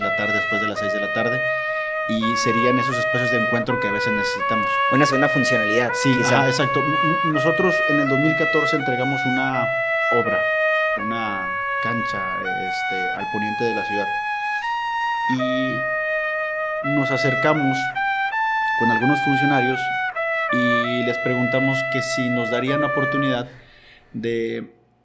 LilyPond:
\new Staff \with { instrumentName = "trumpet" } { \time 4/4 \tempo 4 = 82 e''4 dis''2 cis''4 | dis''4 b'4 cis''4 dis''4 | b'4 cis''4 dis''4 e''4 | fis''4 e''4 dis''4 cis''4~ |
cis''4 fis''4 gis''2 | ais''4 dis''2 e''4 | fis''8 g''8 a''4 g''4 fis''8 e''8 | d''8 e''2~ e''8 d''4 | }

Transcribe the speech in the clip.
la tarde, después de las 6 de la tarde. Y serían esos espacios de encuentro que a veces necesitamos. Una segunda funcionalidad. Sí, exacto. Nosotros en el 2014 entregamos una obra, una cancha este, al poniente de la ciudad. Y nos acercamos con algunos funcionarios y les preguntamos que si nos darían la oportunidad de